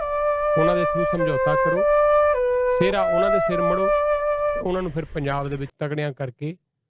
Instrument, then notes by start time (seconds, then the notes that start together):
flute
0.00 D5
1.18 C5
1.75 D5
2.34 B4
2.94 E5
3.50 D5